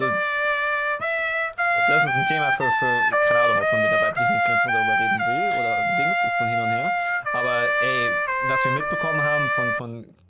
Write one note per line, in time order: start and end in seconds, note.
0.00 1.00 D5
1.00 1.52 E5
1.57 2.06 F5
2.06 2.58 G5
2.60 3.12 A5
3.12 3.60 D5
3.60 4.12 D#5
4.15 4.67 F5
4.67 5.18 G5
5.18 7.24 F5
7.24 8.27 D5
8.27 8.78 C5
8.79 9.79 D5